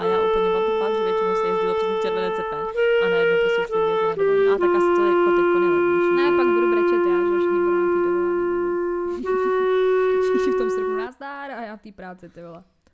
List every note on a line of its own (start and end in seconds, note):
0.00 2.74 A4
2.74 3.66 A#4
3.69 4.15 A4
4.15 4.57 G4
4.57 9.19 F4
9.23 11.07 F#4